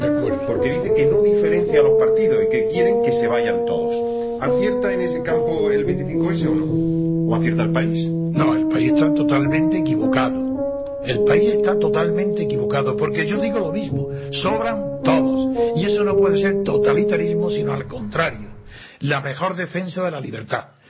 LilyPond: \new Staff \with { instrumentName = "tuba" } { \time 4/4 \tempo 4 = 108 d'8 cis'8 b8 a8 gis4 a4~ | a4 ais2. | b4. ais8 gis8 fis8 e8 dis8 | e2. dis'4 |
d'4 dis'4 c'4 cis'4 | gis1 | cis'4 cis4 cis'4 c'4 | ais8 gis8 g4 gis2 | }